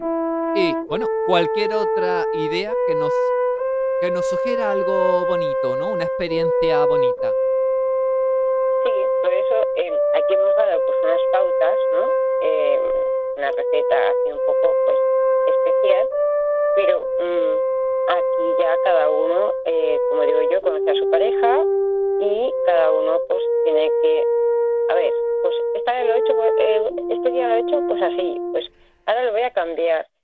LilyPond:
\new Staff \with { instrumentName = "horn" } { \time 4/4 \tempo 4 = 67 e'4 a'2 b'4 | c''2. b'4 | c''2. d''4 | c''2. b'4 |
c''2 d''4 c''4~ | c''2 b'4 g'4~ | g'4 c''4 ais'2~ | ais'4 a'4 f'2 | }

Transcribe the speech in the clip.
y bueno, cualquier otra idea que nos, que nos sugiera algo bonito, ¿no? Una experiencia bonita. Sí, por eso eh, aquí hemos dado pues unas pautas, ¿no? Eh, una receta así un poco pues especial, pero mm, aquí ya cada uno, eh, como digo yo, conoce a su pareja y cada uno pues tiene que, a ver, pues esta lo he hecho, pues, eh, este día lo he hecho pues así, pues ahora lo voy a cambiar.